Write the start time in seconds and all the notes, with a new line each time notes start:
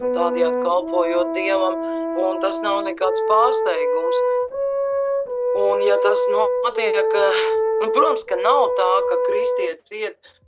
0.00 B3
0.76 E4
3.00 A4
3.73 B4
4.50 C#5
5.26 B4
6.71 A4
8.27 B4